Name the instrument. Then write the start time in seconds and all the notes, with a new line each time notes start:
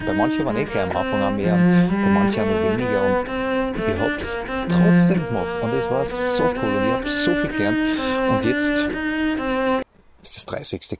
cello
0.00 D#4
0.47 G#3
0.67 A#3
0.93 C4
1.43 F3
1.89 G3
2.32 A3
2.79 B3
3.26 C4
3.76 A3
3.96 D4
4.23 A#3
4.47 C4
4.67 F3
5.17 A#3
6.10 B3
6.55 C4
7.03 D4
7.50 D#4
7.97 C4
8.43 D4
8.93 D#4
9.38 C4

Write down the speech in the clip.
Bei manchen waren eh gleich am Anfang auch mehr und bei manchen auch noch weniger und ich hab's trotzdem gemacht und es war so cool und ich habe so viel gelernt und jetzt ist das 30.